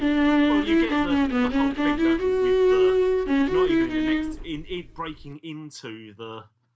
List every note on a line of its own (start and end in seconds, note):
0.00 0.65 D4
0.66 0.88 E4
0.88 1.08 D4
1.08 1.29 C#4
1.30 1.51 B3
1.51 1.72 C#4
1.77 1.97 D4
1.97 2.19 E4
2.19 3.26 F#4
3.26 3.48 C#4
3.48 3.68 F#4
3.68 3.88 E4
3.88 4.32 D#4